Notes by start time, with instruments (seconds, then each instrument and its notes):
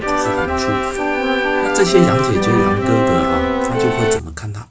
0.00 cello B3, saxophone D4, violin G4, oboe D5
0.24 oboe E5
0.35 oboe F5
0.45 saxophone C4, cello C4, oboe E5
0.95 cello B3, saxophone D4, oboe G5
1.18 saxophone C4
1.41 saxophone D4
1.63 oboe F5
1.85 saxophone C4, cello C4, oboe E5
2.34 cello G3, saxophone B3, oboe D5
2.77 cello C4, saxophone C4, oboe E5
3.25 cello B3
3.72 cello A3, violin A4, oboe F#5